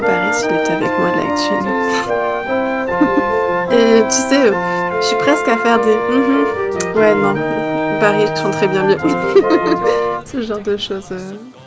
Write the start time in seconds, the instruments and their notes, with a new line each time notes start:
0.00 tuba A#3, trombone D4, horn A#4, trumpet F5
0.40 tuba D#4, trombone D#4, trumpet G5
0.81 trombone F4, horn C5, trumpet A5
1.23 tuba D4, horn D5, trumpet A#5
1.64 tuba C4, horn A4, trumpet A5
2.05 tuba A#3, horn D5, trumpet G5
2.46 tuba C4, trombone E4, horn C5
2.87 tuba F3, trombone F4, trumpet A5
3.06 tuba G3
3.29 tuba A3
3.47 tuba F3
3.66 tuba C4, trombone E4, trumpet G5
4.50 tuba F3, trombone F4, trumpet A5
4.90 tuba A3, trumpet F5
5.71 tuba A#3, horn A#4, trumpet D5
6.33 tuba A3
6.54 tuba G3, trombone G4
6.73 tuba F3, trumpet D#5
6.95 tuba D#3, trombone F4, trumpet F5
7.14 tuba D3
7.33 tuba D#3, trombone D#4, trumpet G5
8.77 trombone D4
8.96 tuba F3, trombone C4, horn A4, trumpet F5
9.20 tuba G3, horn A#4
9.39 tuba A3, trombone F4, horn C5, trumpet D#5
9.59 tuba F3, horn A4
9.80 tuba A#3, horn A#4, trumpet D5